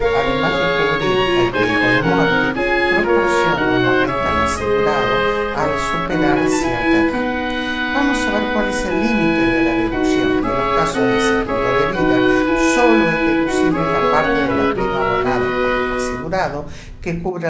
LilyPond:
<<
  \new Staff \with { instrumentName = "oboe" } { \time 4/4 \tempo 4 = 118 f''2 ais''4 gis''4 | fis''4 gis''4 cis''4 fis''4 | e''4 dis''2 e''4 | fis''8 gis''16 a''16 gis''4 fis''2~ |
fis''4. gis''2 fis''8~ | fis''8 e''4 fis''4 e''4 fis''8~ | fis''8 gis''2 fis''8 e''4 | fis''8 e''8 dis''8 e''8 dis''2 | }
  \new Staff \with { instrumentName = "oboe" } { \time 4/4 cis''2. c''16 cis''16 c''8 | ais'4 gis'4 ais'4. c''8 | cis''4 c''2 cis''4 | b'1~ |
b'1~ | b'8 cis''4 dis''4 cis''4 b'8~ | b'2. cis''4~ | cis''8 b'8 ais'4 b'2 | }
  \new Staff \with { instrumentName = "viola" } { \time 4/4 ais'4 gis'4 fis'8 f'8 dis'4 | cis'8 dis'8 f'2 fis'4 | gis'1 | fis'4 e'4 dis'2~ |
dis'4. e'2 fis'8~ | fis'8 gis'4 a'4 gis'4 fis'8~ | fis'8 e'2 fis'8 gis'4 | cis'4 fis'2. | }
  \new Staff \with { instrumentName = "tuba" } { \time 4/4 ais8 c'8 cis'4 fis4 gis4 | ais8 c'8 cis'4 ais4 dis'4 | cis'4 gis2 cis'4 | dis'4 e'4 b2~ |
b4. e'2 dis'8~ | dis'8 cis'4 c'4 cis'4 dis'8~ | dis'8 e'2 dis'8 cis'8 b8 | ais8 gis8 fis4 b2 | }
>>